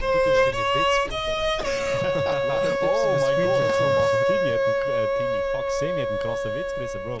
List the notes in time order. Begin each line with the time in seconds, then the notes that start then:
0.00 C5
0.52 C#5
1.10 D#5
1.63 C#5